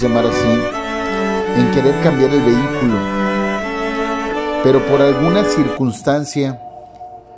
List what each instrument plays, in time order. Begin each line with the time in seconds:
0.00 cello B3, viola D4, violin F#4 D5
0.71 cello A3, viola C#4, violin A4 E5
1.08 cello G3
1.45 cello F#3, viola D4, violin F#5
1.81 cello E3
2.18 cello D3
2.51 violin B4
2.72 violin C#5
2.88 cello G3, violin B4 E5
3.59 cello A3, viola C#4, violin A4
4.32 cello B3, viola D4, violin D5
4.70 viola C#4
5.06 viola D4, violin G#4